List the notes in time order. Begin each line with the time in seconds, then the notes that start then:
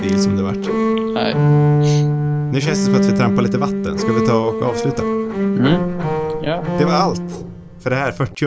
0.00 G3
0.68 A3
1.33 D3
2.65 G3
4.00 A3
4.67 A#3
4.98 A3
5.32 G3
5.68 F3
6.02 D#3
6.65 F3